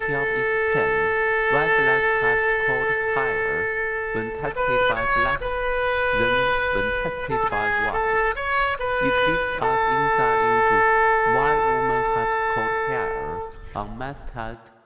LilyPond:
\new Staff \with { instrumentName = "oboe" } { \time 4/4 \tempo 4 = 142 a'1~ | a'1~ | a'2~ a'8. b'4 cis''16~ | cis''8. b'2.~ b'16~ |
b'4~ b'16 a'8 gis'4 a'4 cis''16~ | cis''8. b'2 a'4~ a'16~ | a'1~ | a'1 | }